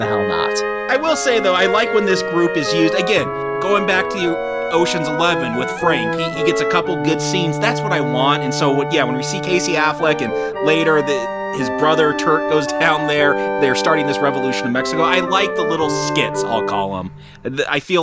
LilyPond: <<
  \new Staff \with { instrumentName = "trumpet" } { \time 4/4 \tempo 4 = 114 dis''2 f''2 | dis''2 cis''2 | fis''2 gis''8 fis''8 gis''8. e''16~ | e''4 fis''2.~ |
fis''2. g''4 | ais''2 a''2~ | a''4 g''2. | e''4 d''4 c''4 b'4 | }
  \new Staff \with { instrumentName = "horn" } { \time 4/4 c''2 cis''2~ | cis''4 c''4 gis'2 | cis''4 b'4. a'8 b'4 | a'1~ |
a'2. ais'8 c''8 | d''2 dis''4 d''4~ | d''4 b'2. | g'4 a'4 g'8 fis'8 g'4 | }
  \new Staff \with { instrumentName = "trombone" } { \time 4/4 gis'2. ais'4~ | ais'4 gis'8 fis'8 e'2~ | e'4 dis'4 e'4 b8 e'8 | cis'4 d'2.~ |
d'1 | g'1 | fis'4 d'2. | c'4. a8 d'2 | }
  \new Staff \with { instrumentName = "tuba" } { \time 4/4 gis2 cis'8 c'8 ais8 gis8 | fis4 gis4 cis4 cis'8 b8 | ais4 b4 e8 fis8 e4 | a4 d2.~ |
d2 d'4 ais8 a8 | g2 c'4 d'4~ | d'4 g2. | c'4 fis4 d4 g4 | }
>>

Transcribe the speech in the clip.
the hell not? I will say though, I like when this group is used. Again, going back to Ocean's Eleven with Frank. He he gets a couple good scenes. That's what I want. And so yeah, when we see Casey Affleck and later the his brother Turk goes down there. They're starting this revolution in Mexico. I like the little skits, I'll call them. I feel